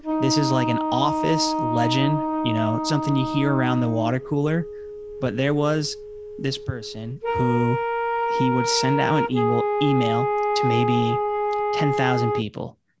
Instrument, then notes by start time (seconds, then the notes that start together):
saxophone
0.00 D#4
4.13 G#4
7.22 A#4
9.31 G#4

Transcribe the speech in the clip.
This is like an office legend, you know, something you hear around the water cooler. But there was this person who he would send out an email email to maybe 10,000 people.